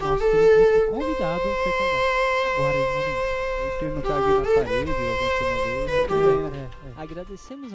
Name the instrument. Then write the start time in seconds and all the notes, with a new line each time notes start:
viola
0.00 G4
0.20 A4
0.99 C5
4.04 G4
4.44 A4
4.65 B4
4.86 C5
5.87 B4
6.08 G4